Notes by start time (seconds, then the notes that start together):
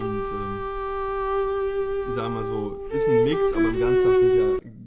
0.00 G4
2.90 A4
3.32 G4
3.55 E4
3.74 F#4